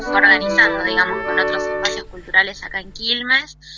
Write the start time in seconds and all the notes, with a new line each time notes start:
0.00 B3 D4 F#4 D5
0.24 A3
0.39 G3 B4
0.46 E4
0.61 E3 A4
0.72 G4
0.84 A3 A4 C#5
1.02 A2 F#4
1.12 G4
1.23 D3 F#4 D5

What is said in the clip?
fue organizando, digamos, con otros espacios culturales acá en Quilmes